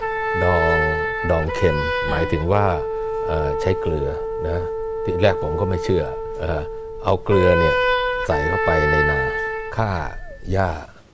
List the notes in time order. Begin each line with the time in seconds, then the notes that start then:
0.00 A4
1.47 B4
2.45 A4
7.30 B4
8.30 A4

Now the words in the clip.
ดองดองเค็มหมายถึงว่าเอ่อใช้เกลือนะที่แรกผมก็ไม่เชื่อเออเอาเกลือเนี่ยใส่เข้าไปในนาฆ่าหญ้า